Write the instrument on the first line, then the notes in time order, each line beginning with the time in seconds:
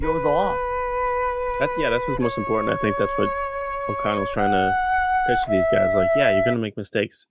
flute
0.01 B4
2.20 C#5
4.36 F#5
5.46 E5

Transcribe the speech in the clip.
goes along. That's yeah, that's what's most important. I think that's what O'Connell's trying to pitch to these guys. Like, yeah, you're gonna make mistakes.